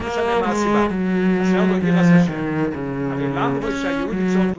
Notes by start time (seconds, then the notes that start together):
0.00 A#3
0.44 G#3
0.90 F#3
1.81 F3
2.27 D#3
2.74 C#3
3.62 C#4
4.11 F#3